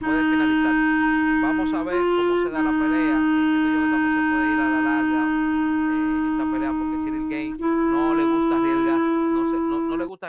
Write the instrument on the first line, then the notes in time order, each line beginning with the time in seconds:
clarinet
0.01 D#4
1.88 F4
2.50 D#4
7.58 E4